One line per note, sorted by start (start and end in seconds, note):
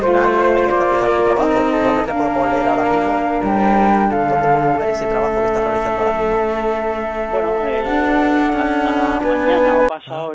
0.00 0.68 A3
0.00 1.37 F4
0.00 1.03 C5
0.00 0.69 C5
0.69 1.37 A#3
0.69 1.37 D5
1.05 1.72 A#4
1.37 2.04 C4
1.37 2.05 D#4
1.37 2.06 D#5
1.72 2.06 A4
2.04 3.41 A#3
2.04 4.79 D4
2.04 4.09 A#4
2.04 3.43 F5
3.42 4.10 G3
3.42 4.11 G5
4.09 4.80 D3
4.09 9.20 A4
4.09 4.79 F5
4.79 7.85 A3
4.79 7.85 C#4
4.79 7.84 E5
7.84 9.89 D4
7.84 8.52 D4
7.84 9.20 F#5
8.52 9.21 C#4
9.21 9.89 B3
9.21 9.89 B4
9.21 9.89 G#5